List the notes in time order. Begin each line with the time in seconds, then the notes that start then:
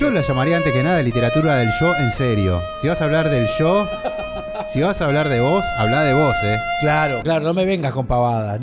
0.00 C#5
1.11 D#5
1.43 F5
2.17 D#5
5.06 F5